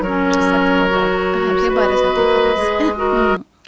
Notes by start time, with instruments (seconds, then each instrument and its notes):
0.00 bassoon F#3, oboe A#4, flute C#5
0.06 clarinet C#4
0.89 clarinet F#4
1.68 bassoon B3, oboe B4, flute D#5
2.14 bassoon A#3
2.55 bassoon G#3, clarinet G#4
2.96 clarinet F#4, oboe A#4